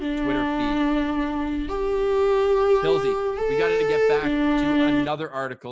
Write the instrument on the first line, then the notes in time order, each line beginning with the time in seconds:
viola
0.00 D4
1.68 G4
3.37 A4
4.22 D4